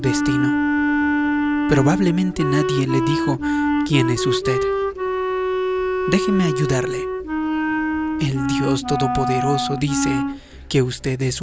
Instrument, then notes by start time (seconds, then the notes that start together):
clarinet
0.00 D4
2.36 F#4
2.84 E4
3.37 D4
3.89 E4
4.13 F#4
4.41 G4
4.95 F#4
7.24 D#4
8.31 C#4
8.80 B3
9.82 C#4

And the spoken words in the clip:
destino. Probablemente nadie le dijo quién es usted. Déjeme ayudarle. El Dios Todopoderoso dice que usted es